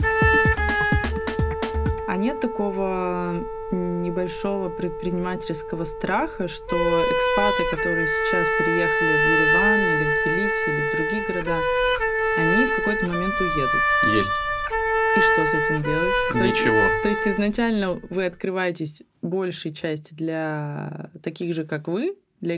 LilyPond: \new Staff \with { instrumentName = "oboe" } { \time 4/4 \tempo 4 = 110 a'4 gis'4 a'2~ | a'1~ | a'1~ | a'16 b'2 a'4.~ a'16~ |
a'1~ | a'4 b'4 a'2 | d''2. a'4~ | a'4 b'4 a'2 | }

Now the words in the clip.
А нет такого небольшого предпринимательского страха, что экспаты, которые сейчас переехали в Ереван или в Тбилиси или в другие города, они в какой-то момент уедут. Есть. И что с этим делать? Ничего. То есть, то есть изначально вы открываетесь большей части для таких же, как вы, для